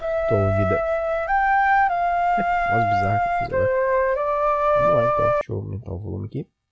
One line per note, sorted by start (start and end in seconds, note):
0.00 1.27 E5
1.27 1.89 G5
1.89 3.48 F5
3.51 4.15 C5
4.15 5.41 D5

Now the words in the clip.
tua ouvida. É, voz bizarra que eu fiz agora. Vamos lá então, deixa eu aumentar o volume aqui.